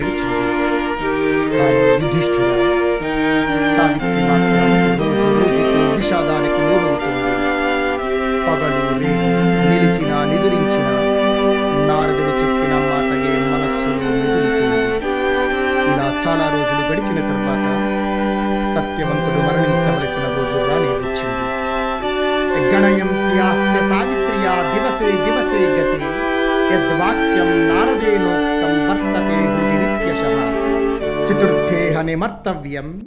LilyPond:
<<
  \new Staff \with { instrumentName = "violin" } { \time 4/4 \tempo 4 = 60 ais'4. c''8 d''4 g''4 | f''4 dis''4 d''4 f''4 | e''4 f''4 d''2 | e''2 fis''4 g''4 |
a''4 g''2.~ | g''4 a''2 g''4 | a''2 g''2 | fis''4 e''2 d''4 | }
  \new Staff \with { instrumentName = "violin" } { \time 4/4 f'4 g'8 a'8 ais'2 | a'4 g'4 f'4 g'4~ | g'4 a'4 g'2~ | g'2 a'4 g'4 |
d''4 b'2 c''4 | d''4 e''4 d''8 c''8 b'4 | e''4 d''8 c''8 b'4 a'4~ | a'4 b'4 a'8 g'8 fis'4 | }
  \new Staff \with { instrumentName = "viola" } { \time 4/4 d'4 dis'4 f'4 dis'8 d'8 | c'4 ais8 c'8 d'2 | c'2 b2 | c'2. d'4~ |
d'2. g'4~ | g'2 fis'4 g'4~ | g'4 fis'4 g'4 e'4 | d'2 cis'4 a4 | }
  \new Staff \with { instrumentName = "cello" } { \time 4/4 ais4 dis4 ais4 dis4 | f4 g8 a8 ais4 b4 | c'4 f4 g2 | c'4 ais4 a4 b8 c'8 |
d'4 g2 e4 | b4 c'4 d'4 g4 | c'4 d'4 e'4 cis'4 | d'4 g4 a4 d4 | }
>>